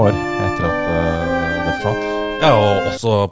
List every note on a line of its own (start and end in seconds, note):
0.00 0.58 D4
0.00 0.59 F4
0.00 1.19 D5
0.00 0.60 A5
0.58 1.18 B3
0.58 1.17 D4
0.58 2.39 G5
1.17 1.46 C4
1.17 1.78 G4
1.23 1.77 C4
1.49 1.79 D4
1.77 2.96 G#3
1.77 2.39 D#4
1.77 2.98 C5
2.39 2.68 D4
2.39 2.98 F5
2.68 2.98 C4